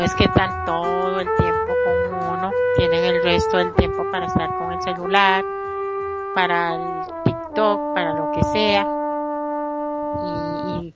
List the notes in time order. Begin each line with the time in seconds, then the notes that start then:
0.00 F#4
0.82 G4
1.25 A4
1.67 B4
2.09 F#4
2.50 B4
3.29 A4
3.75 G4
4.16 F#4
5.03 G4
6.67 F#4
7.08 E4
7.50 D4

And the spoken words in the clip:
es que están todo el tiempo con uno, tienen el resto del tiempo para estar con el celular, para el TikTok, para lo que sea. Y, y